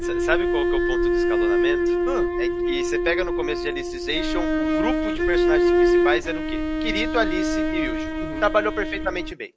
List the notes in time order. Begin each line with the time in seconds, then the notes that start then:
0.00 F4
4.13 D#4
5.18 F4
6.24 D#4